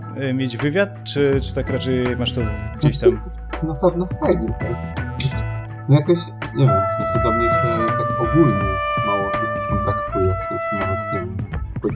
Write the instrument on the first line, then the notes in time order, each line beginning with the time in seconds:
trumpet
0.00 F#5
6.66 E5
7.78 D5
10.11 E5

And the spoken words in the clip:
e, mieć wywiad, czy, czy tak raczej masz to gdzieś tam... Na pewno fajnie, tak? No jakoś, nie wiem, w sensie do mnie się tak ogólnie mało osób kontaktuje, w sensie nawet, nie wiem,